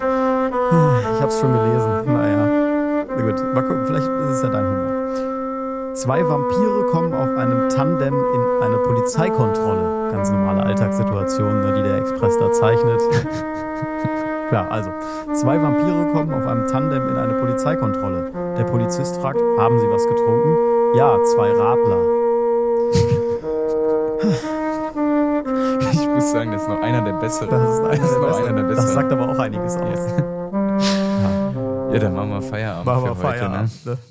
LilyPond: \new Staff \with { instrumentName = "bassoon" } { \time 4/4 \tempo 4 = 59 c'8 b8 a4 d'4 c'4~ | c'2 b4 c'4 | b4 a4 g4 c'4 | ais4 dis'2 d'4 |
c'2 f4 ais4~ | ais2. dis4 | dis'8 d'8 c'8 d'8 dis'4 a8 b8 | c'4 f4 g4 c4 | }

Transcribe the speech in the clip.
Ich habe es schon gelesen. Naja, gut. Mal gucken, vielleicht ist es ja dein Humor. Zwei Vampire kommen auf einem Tandem in eine Polizeikontrolle. Ganz normale Alltagssituation, ne, die der Express da zeichnet. Klar, also. Zwei Vampire kommen auf einem Tandem in eine Polizeikontrolle. Der Polizist fragt, haben Sie was getrunken? Ja, zwei Radler. Ich muss sagen, das ist noch einer der besseren. Das ist einer, der, noch besseren. einer der besseren. Das sagt aber auch einiges aus. Ja, dann machen wir Feierabend Machen wir für heute. Feierabend, Ne?